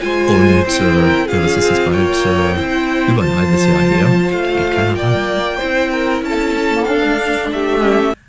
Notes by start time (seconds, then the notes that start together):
0.00 G#3 F4 C5 G#5
0.65 C4 E4 G5
0.96 A#4
1.25 C#4 F4 G#4 F5
1.62 C4
1.91 A#3 C#5 G5
2.55 C4 E4 C5
3.19 F3 F4 A5
4.31 A3 F5
4.94 A#3 D5 G5
5.57 C4 E4 C5
5.91 A#4
6.21 C#4 A5
6.28 A4
6.84 D4 F5
7.52 A3 G4 E5
7.81 C#4